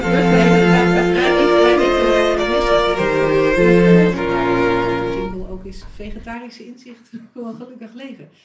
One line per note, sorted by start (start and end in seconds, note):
0.00 1.20 F3
0.00 0.61 C4
0.00 1.19 A4
0.00 1.18 F5
0.61 2.96 F4
1.20 1.79 A#3
1.20 1.77 A#4
1.20 1.78 D5
1.77 2.38 A3
1.77 2.36 C5
1.77 2.37 D#5
2.37 2.97 A#3
2.37 3.56 A#4
2.37 2.96 D5
2.96 3.56 D#3
2.96 3.55 G4
2.96 4.14 C5
3.55 4.13 F3
3.55 3.84 F4
3.55 4.15 A4
3.85 4.10 D#4
4.10 5.31 A#2
4.10 5.28 C#4
4.10 5.33 F4
4.10 5.33 A#4